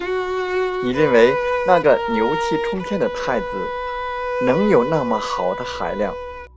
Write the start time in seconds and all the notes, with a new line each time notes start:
0.00 F#4
0.93 B4
1.84 A#4
2.79 B4